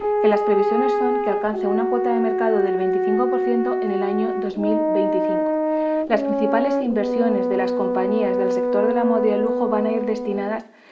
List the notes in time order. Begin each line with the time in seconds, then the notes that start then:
0.00 G#4
1.52 F#4
4.55 D#4
6.10 C#4
6.87 B3